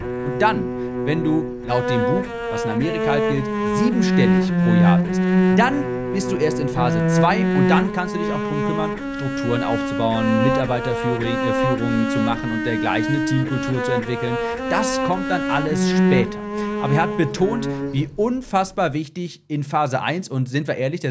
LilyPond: \new Staff \with { instrumentName = "cello" } { \time 4/4 \tempo 4 = 107 b,2. b4 | ais4 a4 gis4 fis4 | f4 fis4 b,2 | e4 fis4 gis2 |
cis'2 c'4 ais4 | c'4 cis'4 dis'2 | cis'8 b8 ais4 c'4 cis'4 | fis4 gis2 cis4 | }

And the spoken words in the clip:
Und dann, wenn du laut dem Buch, was in Amerika halt gilt, siebenstellig pro Jahr bist, dann bist du erst in Phase 2 und dann kannst du dich auch darum kümmern, Strukturen aufzubauen, Mitarbeiterführung äh, zu machen und dergleichen, eine Teamkultur zu entwickeln. Das kommt dann alles später. Aber er hat betont, wie unfassbar wichtig in Phase 1, und sind wir ehrlich, da